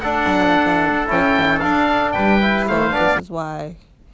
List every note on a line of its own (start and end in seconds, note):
0.00 1.05 D4
0.00 1.08 D4
0.00 2.14 A4
0.00 1.06 F#5
1.05 1.61 C#4
1.05 1.58 E4
1.05 1.59 G5
1.59 2.14 D4
1.59 2.40 D4
1.59 2.11 F5
2.11 2.68 G3
2.11 2.67 B4
2.11 2.64 G5
2.40 2.90 E4
2.67 2.91 A3
2.67 2.94 C5
2.67 3.20 F5
2.90 3.18 B3
2.90 3.17 D4
2.90 3.20 D5